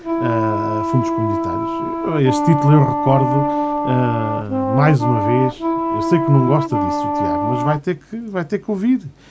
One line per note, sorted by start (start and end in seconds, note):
0.00 2.21 E4
2.21 4.43 D4
4.46 4.96 C4
4.96 5.52 D4
5.56 6.67 E4
6.67 7.78 D4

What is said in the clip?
a fundos comunitários. Este título eu recordo uh, mais uma vez. Eu sei que não gosta disso, Tiago, mas vai ter que, vai ter que ouvir.